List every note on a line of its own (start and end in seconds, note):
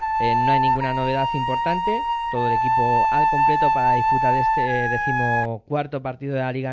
0.00 0.78 A5
0.79 2.34 A#5
2.34 4.67 A5
4.67 5.45 G#5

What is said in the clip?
no hay ninguna novedad importante. Todo el equipo al completo para la disputa de este decimocuarto partido de la Liga